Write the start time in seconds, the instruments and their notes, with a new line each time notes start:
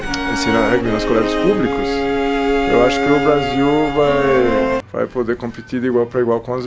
0.00 cello A#3, violin A#4 F#5
0.07 viola C#4
0.81 cello C4, viola D#4, violin G#4 D#5
1.63 viola C#4, cello C#4, violin F5
4.01 cello A3, viola C4, violin C#5
4.46 violin C5